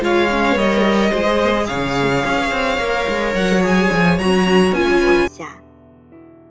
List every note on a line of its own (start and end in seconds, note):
0.00 0.55 G#3
0.00 0.28 F4
0.00 1.10 C#5
0.00 0.57 F5
0.29 0.57 C#4
0.55 1.11 G3
0.55 1.13 A#4
0.55 1.66 D#5
1.10 1.68 G#3
1.10 2.78 G#4
1.10 1.66 C5
1.66 2.24 C#3
1.66 5.00 C#5
1.66 3.33 F5
2.24 2.50 C#4
2.50 2.77 C4
2.77 3.05 A#3
2.77 3.61 A#4
3.08 3.34 G#3
3.34 3.89 F#3
3.34 3.62 F#5
3.61 4.17 G#4
3.61 4.18 G#5
3.91 4.18 F3
4.18 4.72 F#3
4.18 4.75 F#4
4.18 4.73 A#5
4.72 5.27 C#4
4.72 5.28 F4
4.72 5.28 G#5
5.00 5.27 B4